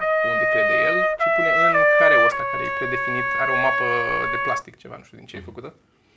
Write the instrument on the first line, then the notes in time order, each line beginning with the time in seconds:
trumpet
0.00 D#5
1.19 E5
1.73 D5
2.31 C#5